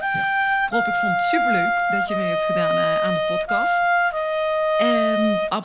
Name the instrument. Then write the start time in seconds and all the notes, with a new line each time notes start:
clarinet
0.00 G5
0.71 F5
2.07 D#5
3.47 F5
4.12 D#5